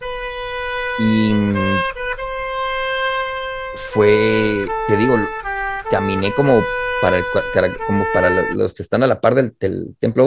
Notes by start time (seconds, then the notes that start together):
0.01 B4
1.53 C5
1.95 B4
2.17 C5
3.91 B4
4.67 A4
5.43 G4
5.84 A4
6.23 B4
7.78 A4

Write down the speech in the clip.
Y mm, fue, te digo, caminé como para, cara- como para los que están a la par del, del templo